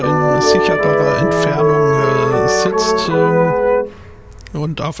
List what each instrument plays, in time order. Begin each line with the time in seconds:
0.00 tuba B3, trombone D4, horn F#4, trumpet D5
0.42 tuba A3
0.76 tuba G#3, trombone E4, horn B4
1.17 tuba E3, horn G#4
1.54 tuba A3, horn A4, trumpet C#5
1.96 tuba G#3
2.31 tuba F#3, trombone F#4, trumpet D5
2.70 trombone A3, trumpet C#5
3.08 tuba G#3, trombone B3, horn G#4, trumpet B4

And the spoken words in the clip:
in sichererer Entfernung äh, sitzt, ähm, und auf